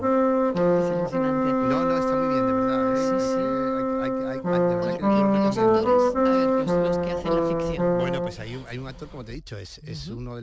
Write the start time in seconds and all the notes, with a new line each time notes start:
0.00 C4
0.53 F3
1.10 C4
4.43 F3
5.01 G3
5.54 A3
5.83 B3
6.14 C4
6.65 F3
7.23 E3
7.76 F3